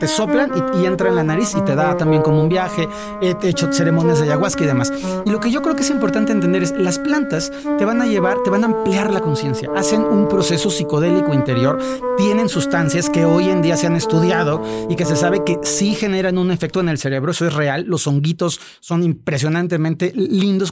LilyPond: \new Staff \with { instrumentName = "bassoon" } { \time 4/4 \tempo 4 = 120 dis'8 d'8 c'4 ais8 gis8 g8 f8 | dis4 gis2 cis'4 | ais8 c'8 cis'4 fis8 gis8 cis'4~ | cis'2.~ cis'16 d'8 cis'16~ |
cis'16 b4 a2 d8.~ | d2 d'4 c'4 | b4 cis'4 d'2 | a4 a,4 d2 | }